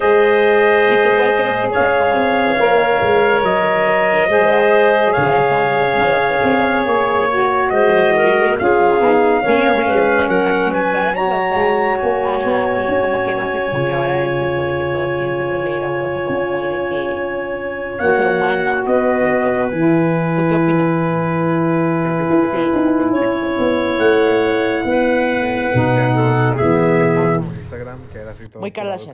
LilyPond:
<<
  \new Staff \with { instrumentName = "trumpet" } { \time 4/4 \tempo 4 = 70 dis''2 f''2 | dis''2 f''2 | cis''4 dis''4 f''2 | fis''8 gis''8 ais''4 gis''2~ |
gis''1~ | gis''4 fis''4 dis''4 gis''4~ | gis''1 | fis''2. e''4 | }
  \new Staff \with { instrumentName = "clarinet" } { \time 4/4 c''2 cis''2~ | cis''4 c''4 cis''2~ | cis''4 c''8 ais'8 gis'4 cis''8 b'8 | ais'8 b'8 cis''2.~ |
cis''1~ | cis''2 b'2~ | b'2. cis''4~ | cis''4 b'4. a'8 gis'4 | }
  \new Staff \with { instrumentName = "saxophone" } { \time 4/4 gis'2. ais'4~ | ais'4 gis'2.~ | gis'8 fis'4. f'8 dis'8 cis'4~ | cis'4 fis'2. |
f'1~ | f'4 fis'2 e'4~ | e'1~ | e'2 dis'4 b4 | }
  \new Staff \with { instrumentName = "tuba" } { \time 4/4 gis2 cis'8 c'8 ais8 gis8 | fis4 gis4 cis4 cis'8 c'8 | ais4 gis4 cis'8 b8 ais8 gis8 | fis4. gis8 ais8 b8 cis'4 |
cis2. cis'4~ | cis'4 ais4 b4 e4~ | e2 e'8 dis'8 cis'8 b8 | a4 b4 b,4 e4 | }
>>